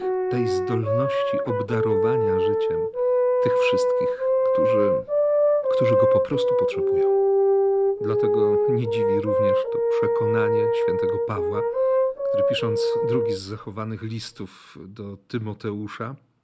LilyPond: \new Staff \with { instrumentName = "horn" } { \time 4/4 \tempo 4 = 143 fis'2 cis''4. b'8 | a'2. b'4~ | b'2 c''2 | d''4. c''4. b'4 |
g'2. gis'4~ | gis'4 ais'4 c''4 ais'4~ | ais'2. gis'8 ais'8 | c''4 cis''4 ais'2 | }